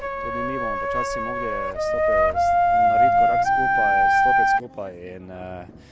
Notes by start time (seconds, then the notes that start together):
0.00 C#5
1.74 D#5
2.33 F5
3.44 G5